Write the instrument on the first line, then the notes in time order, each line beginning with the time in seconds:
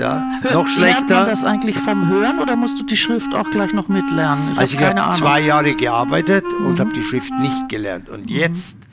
clarinet
0.00 C4
0.41 C#4
1.26 C4
1.68 C#4
2.99 D#4
3.16 C#4
3.40 D#4
3.86 C#4
4.71 A#3
5.12 D#4
5.95 C#4
6.16 D#4
6.41 F4
6.80 D#4
7.12 C#4
7.27 C4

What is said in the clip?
Ja. Noch Lernt man schlechter. das eigentlich vom Hören oder musst du die Schrift auch gleich noch mitlernen? Ich Also ich habe zwei Jahre gearbeitet und habe die Schrift nicht gelernt. Und jetzt,